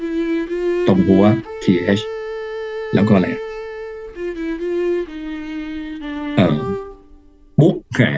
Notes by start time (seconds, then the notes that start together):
0.00 E4
0.48 F4
0.94 E4
1.44 A4
4.15 F4
4.36 E4
4.59 F4
5.07 D#4
6.00 D4
6.45 G4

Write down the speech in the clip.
ตรงหัว TH แล้วก็อะไรเออมุกแหม